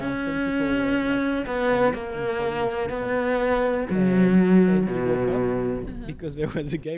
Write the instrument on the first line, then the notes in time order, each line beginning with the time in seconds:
cello
0.00 C#4
1.46 B3
1.93 A#3
2.89 B3
3.90 F#3
4.86 B2